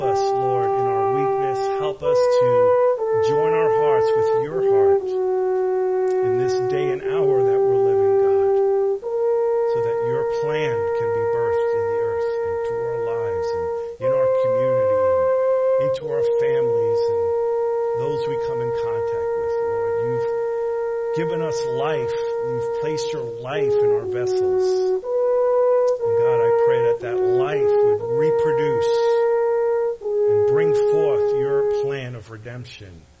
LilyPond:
\new Staff \with { instrumentName = "horn" } { \time 4/4 \tempo 4 = 60 g'2 b'4 a'4~ | a'8 g'8 fis'2 g'4~ | g'4 ais'2.~ | ais'2 c''2 |
ais'1~ | ais'2.~ ais'8 gis'8 | fis'4 b'4 ais'4 fis'8 gis'8 | ais'2 gis'2 | }